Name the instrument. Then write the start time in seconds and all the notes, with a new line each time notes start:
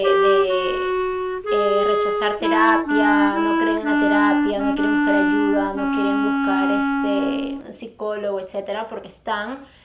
clarinet
0.02 G4
0.47 F#4
1.43 G#4
2.40 E4
2.84 D4
3.32 E4
3.82 D4
4.55 C#4
4.75 D4
5.73 C#4